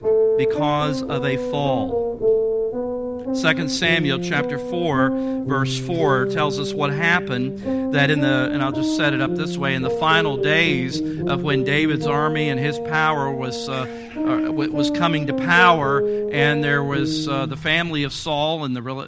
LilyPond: \new Staff \with { instrumentName = "tuba" } { \time 4/4 \tempo 4 = 110 a4 d'8 c'8 b4 c'8 ais8 | a4 b4 c'4 f4 | b4 c'4 c4 g4~ | g2 c'4 d'4 |
dis'4 f4 ais8 gis8 g8 f8 | dis8 f8 g8 dis8 ais2~ | ais2 dis'4 d'4 | c'8 ais8 gis4 ais4 dis4 | }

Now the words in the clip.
because of a fall. 2 Samuel chapter 4 verse 4 tells us what happened that in the and I'll just set it up this way in the final days of when David's army and his power was uh, uh, was coming to power, and there was uh, the family of Saul and the,